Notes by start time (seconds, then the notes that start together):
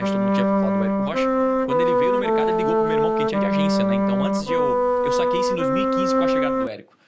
0.00 G3
1.12 C4
1.67 B3
2.22 A3
3.31 G3
4.45 B3
5.57 C4